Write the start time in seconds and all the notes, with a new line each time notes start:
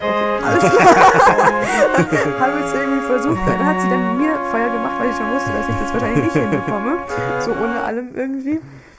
0.00 G#3 G#4 C5 D#5
0.38 C#4 F5
0.44 C#5
0.64 C4
0.83 A#3 A#4 F#5
1.24 G#3 D#4 C5 G#5
1.47 F4
1.66 D#4 F#4 A#4 F#5
1.85 C5
2.06 C#4 G#4 C#5 F5
3.33 F#3 F#4 A#5
4.15 C#4 F4 G#5
7.08 B3 G#4 F5
7.47 A#3 C#4 F#5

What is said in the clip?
Okay, alles klar. Habe es irgendwie versucht. Dann hat sie dann mir Feuer gemacht, weil sie schon wusste, dass ich das wahrscheinlich nicht hinbekomme. So ohne allem irgendwie.